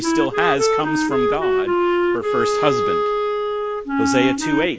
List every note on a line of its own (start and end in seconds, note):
0.00 0.27 E4
0.30 0.57 G#4
0.57 0.83 A4
0.83 1.09 D#4
1.09 1.36 G#4
1.38 1.64 F#4
1.64 2.19 F4
2.20 3.84 G#4
3.84 4.37 C#4
4.37 4.65 D#4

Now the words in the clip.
still has comes from God, her first husband. Hosea 2:8